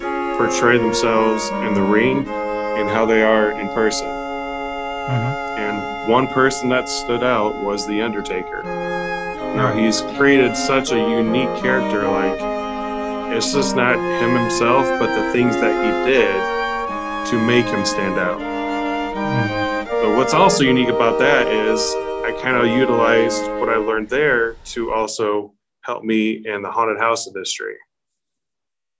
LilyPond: <<
  \new Staff \with { instrumentName = "violin" } { \time 4/4 \tempo 4 = 80 cis''2. c''4 | f''1~ | f''2.~ f''8 gis''8~ | gis''8 dis''4 f''4 dis''4.~ |
dis''2~ dis''8 gis''4 g''8~ | g''8 f''4 g''4 gis''4.~ | gis''8 f''4 g''4 f''4 dis''8~ | dis''2 c''2 | }
  \new Staff \with { instrumentName = "saxophone" } { \time 4/4 gis'4 ais'2 gis'4~ | gis'1~ | gis'1~ | gis'2~ gis'8 g'8 gis'8 ais'8 |
g'8 gis'4. ais'8 c''4. | ais'8 gis'4 cis''2 c''8~ | c''8 ais'4. c''8 d''4 ais'8~ | ais'2 gis'2 | }
  \new Staff \with { instrumentName = "viola" } { \time 4/4 f'2 dis'2 | cis'1~ | cis'1~ | cis'8 dis'4 cis'8 c'8 ais4 dis'8 |
cis'8 c'2 f'4. | e'8 f'4 ais'4 dis'4.~ | dis'8 d'4 dis'4 ais'8 gis'8 g'8~ | g'2 dis'2 | }
  \new Staff \with { instrumentName = "bassoon" } { \time 4/4 cis'8 c'8 ais8 gis8 g4 gis4 | cis1~ | cis2.~ cis8 f8~ | f8 c4 cis4 dis8 f8 g8 |
dis8 gis4. g8 f4 c'8~ | c'8 cis'8 c'8 ais4 gis4.~ | gis4. g8 gis8 ais4 dis8~ | dis2 gis2 | }
>>